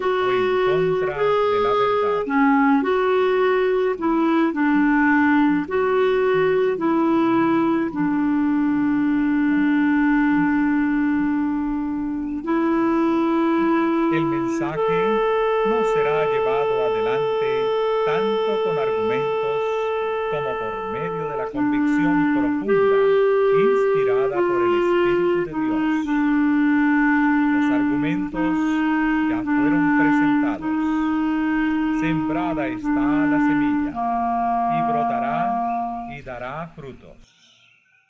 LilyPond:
\new Staff \with { instrumentName = "clarinet" } { \time 4/4 \tempo 4 = 53 fis'4 gis'4 cis'8 fis'4 e'8 | d'4 fis'4 e'4 d'4~ | d'2. e'4~ | e'4 a'2.~ |
a'2. d'4 | g'4. f'4 dis'8 d'4~ | d'4 dis'4 d'4 dis'4~ | dis'4 d'4 ais2 | }